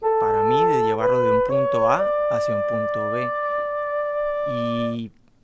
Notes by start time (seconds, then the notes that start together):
0.01 A4
1.00 B4
1.49 C#5
1.97 D5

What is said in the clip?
para mí de llevarlo de un punto A hacia un punto B. Y